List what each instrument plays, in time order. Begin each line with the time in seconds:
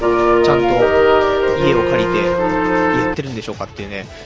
0.00 bassoon A#2, clarinet F4, oboe A#4, flute D5
0.40 flute D#5
0.62 flute F5
0.77 bassoon D#3, clarinet G4, flute D#5
1.19 flute D5
1.41 flute C5
1.56 bassoon F3, clarinet F4
2.37 clarinet D#4, oboe A4